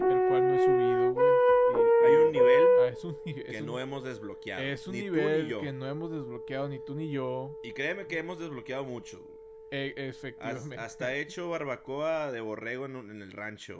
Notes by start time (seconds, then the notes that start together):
0.00 F#4
1.16 B4
1.75 A#4
2.35 B4
2.92 A4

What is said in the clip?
el cual no he subido, güey. y- Hay y- un nivel Ah, es un nivel. que no hemos desbloqueado. es un ni tú nivel ni que no hemos desbloqueado ni tú ni yo. Y créeme que hemos desbloqueado mucho. güey. E- Has- efectivamente. hasta he hecho barbacoa de borrego en, un- en el rancho.